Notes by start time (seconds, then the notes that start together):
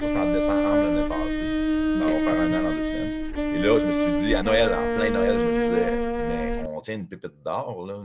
0.00 D4
1.10 D#4
3.35 D4
4.43 A#3